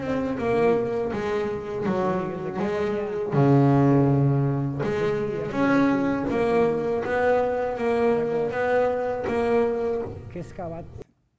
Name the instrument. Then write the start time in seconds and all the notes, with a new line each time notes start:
double bass
0.00 C4
0.38 A#3
1.12 G#3
1.86 F#3
2.59 G#3
3.33 C#3
4.83 G#3
5.51 C#4
6.30 A#3
7.04 B3
7.77 A#3
8.51 B3
9.27 A#3